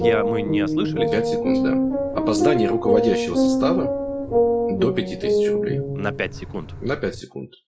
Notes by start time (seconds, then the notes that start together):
0.00 A#3
0.45 D#3
0.96 A#3
1.43 C4
1.90 C#4
2.15 D#4
2.39 F4
2.84 A#3
3.34 C4
3.80 C#4
4.31 A#3
4.77 F#3
5.22 G#3
5.68 C#3